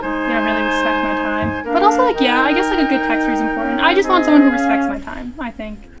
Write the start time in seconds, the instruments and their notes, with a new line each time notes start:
0.00 bassoon G#3, clarinet D#4, oboe C5, flute G#5
1.63 bassoon A#3, clarinet D4, oboe A#4, flute F5
2.11 bassoon D#3, clarinet D#4, flute G5
3.08 bassoon D#4
3.57 bassoon C#4
4.01 bassoon C4, oboe G#4, flute D#5
4.46 clarinet C#4, bassoon C#4, flute F5